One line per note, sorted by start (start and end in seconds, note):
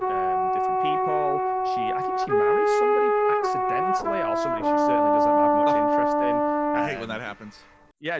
0.00 2.28 F#4
2.28 3.42 G#4
3.42 4.00 F#4
4.04 4.60 E4
4.60 6.91 D4